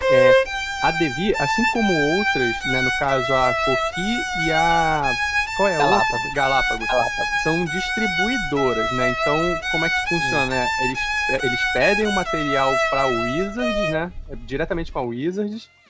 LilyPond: \new Staff \with { instrumentName = "violin" } { \time 4/4 \tempo 4 = 137 c''4 g''2 a''4 | g''2 fis''4 e''4~ | e''4 fis''2~ fis''8 gis''8~ | gis''8 a''2 fis''4 gis''8~ |
gis''4. fis''2 e''8~ | e''2 fis''4 gis''4 | a''4 gis''4 fis''4 gis''8 fis''8 | e''2. dis''4 | }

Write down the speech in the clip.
é, a Devi, assim como outras, né, no caso a Coqui e a qual é Galápagos. Galápagos. Galápagos. São distribuidoras, né? Então, como é que funciona, né? Eles, eles pedem o material para o Wizards, né? Diretamente com a Wizards,